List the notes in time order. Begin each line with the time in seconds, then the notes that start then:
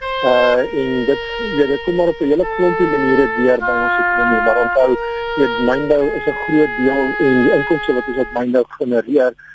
0.00 C5
0.57 A#4
2.42 A4
3.59 F4
4.78 A#4
6.00 G#4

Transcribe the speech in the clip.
Uh en dit ja, dit kom maar op 'n hele klompie maniere deur by ons ekonomie. Maar onthou, weet mynbou is 'n groot deel en die inkomste wat ons uit mynbou genereer,